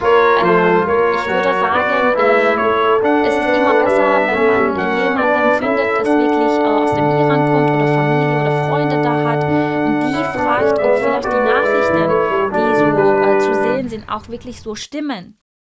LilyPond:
<<
  \new Staff \with { instrumentName = "trumpet" } { \time 4/4 \tempo 4 = 139 cis''4 c''4 cis''2 | d''4 e''4 cis''4 fis''4~ | fis''4 e''2 fis''4 | d''4 e''4 fis''2~ |
fis''1~ | fis''1~ | fis''4 e''4 d''2 | cis''4 d''4 b'2 | }
  \new Staff \with { instrumentName = "horn" } { \time 4/4 ais'4 a'4 ais'2 | b'2 a'2 | b'2 a'4 ais'4 | b'4 a'2.~ |
a'1~ | a'1 | d''4. cis''8 b'2~ | b'8 a'16 g'16 a'4 g'2 | }
  \new Staff \with { instrumentName = "trombone" } { \time 4/4 f'2. fis'4~ | fis'4 e'2 d'4~ | d'2 cis'2 | d'4 e'4 d'2~ |
d'1~ | d'2.~ d'8 e'8 | d'8 cis'8 b8 cis'8 fis'4 e'4~ | e'4 d'2. | }
  \new Staff \with { instrumentName = "tuba" } { \time 4/4 ais4 f4 ais4 fis4 | b4 gis4 a4 d'8 cis'8 | b8 a8 g4 a8 g8 fis4 | b4 cis'4 d'2 |
d1~ | d2 d'4. cis'8 | b8 a8 gis8 ais8 b8 a8 gis8 e8 | a8 g8 fis8 d8 g2 | }
>>